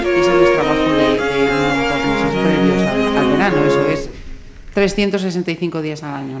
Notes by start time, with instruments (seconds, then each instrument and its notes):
0.00 cello A#3, viola F4, violin A#4 C#5
0.61 cello C4, viola D#4, violin D#5
0.89 violin G#4
1.18 cello C#4, viola C#4, violin F5
1.48 cello C4
1.73 cello A#3, violin A#4
2.05 cello G#3
2.32 cello F#3, violin D#5
2.88 cello G#3, viola C4, violin G#4
3.16 violin F#4
3.44 cello C#3, viola G#3, violin F4 C#5